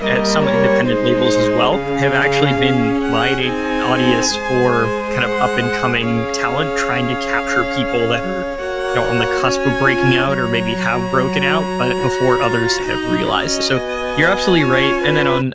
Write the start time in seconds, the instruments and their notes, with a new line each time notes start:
0.00 cello G3, viola A#3, violin A#4 D#5
0.42 violin C#5
0.83 cello G#3, viola D#4, violin G#4 C5
1.71 cello C#3, viola C#4, violin F5
2.57 cello C#4
3.00 violin F#5
3.42 cello C4, viola D#4, violin G#5
4.28 cello G#3, viola G#4, violin C5
5.13 violin F#5
6.01 cello C#4, violin C#5 F5
8.57 cello A#3, viola F#4, violin F#5
9.41 cello C#4, violin G#5
9.83 viola F4
10.27 cello F#3, viola F#4, violin A#5
12.01 cello F#4
12.39 cello F4
12.84 cello D#4, violin D#5
13.29 cello C#4
13.72 cello B3, violin G#5
14.54 cello C#4, viola F4, violin C#5
15.01 violin B4